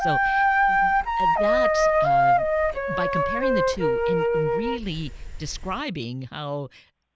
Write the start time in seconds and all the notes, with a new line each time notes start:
0.00 G5
1.05 A#5
1.36 D#5
2.04 F5
2.38 D#5
2.74 C#5
3.41 C5
3.78 A#4